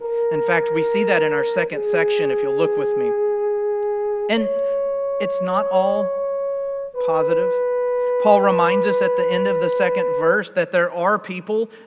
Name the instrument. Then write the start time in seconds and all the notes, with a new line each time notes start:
horn
0.00 A#4
1.72 G#4
4.34 C#5
6.94 B4